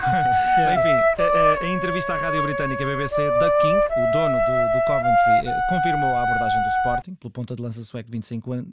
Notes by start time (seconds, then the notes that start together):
0.00 F#5
0.75 E5
1.18 D5
1.54 C#5
3.10 D5
3.89 E5
5.02 F5
5.45 F#5